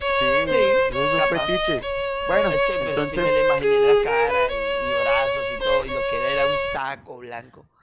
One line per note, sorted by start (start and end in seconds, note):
0.00 0.46 C#5
0.46 0.91 C5
0.92 1.34 C#5
1.34 1.79 D#5
1.81 3.15 C#5
3.15 3.60 C5
3.62 4.06 G#4
4.06 4.28 A#4
4.28 4.49 B4
4.49 5.60 C#5
5.60 5.82 C5
5.87 6.77 C#5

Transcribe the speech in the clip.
sí, Sí, es un capaz. fetiche. Bueno, es que pues, entonces, sí me le imaginé la cara y, y brazos y todo, y lo que era era un saco blanco.